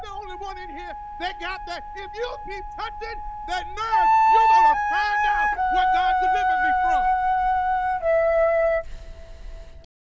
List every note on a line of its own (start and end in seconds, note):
0.00 3.90 G#5
3.90 4.72 A5
4.72 5.54 G#5
5.56 8.01 F#5
8.01 8.83 E5